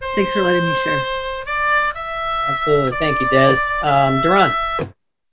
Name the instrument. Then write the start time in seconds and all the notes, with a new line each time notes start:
oboe
0.00 C5
1.45 D5
1.94 E5
2.91 D5
3.85 E5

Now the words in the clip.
thanks for letting me share. Absolutely. Thank you, Des. Um, Duran.